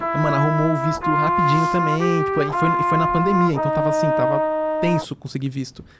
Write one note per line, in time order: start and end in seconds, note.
0.00 1.01 E4
1.01 1.99 F4
1.99 2.50 G4
2.52 3.52 F4
3.56 5.04 D#4